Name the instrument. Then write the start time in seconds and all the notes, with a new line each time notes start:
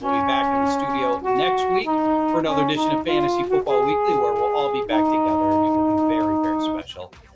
saxophone
0.00 C#4
1.21 F#4
1.82 D#4
2.43 C#4
2.74 D#4
3.03 F4
3.47 F#4
3.65 G#4
4.85 D#4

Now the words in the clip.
We'll be back in the studio next week for another edition of Fantasy Football Weekly where we'll all be back together and it will be very, very special.